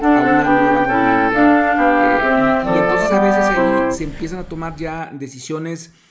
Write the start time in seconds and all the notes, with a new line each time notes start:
0.00 D4 A4 F#5
0.23 C4
0.43 B3 G4 G5
0.86 C#4 E4 A4
1.32 D4 F5
1.76 B3 G4
2.19 C4 E5
2.64 F3 A4 D5
2.84 B3
2.98 A3
3.08 G3 B3 G4
3.53 C3 E4 C5